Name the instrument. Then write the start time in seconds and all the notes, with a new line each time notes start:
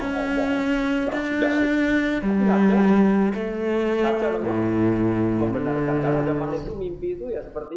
cello
0.00 C#4
1.12 D4
2.22 G3
3.34 A3
4.42 A2
5.53 D3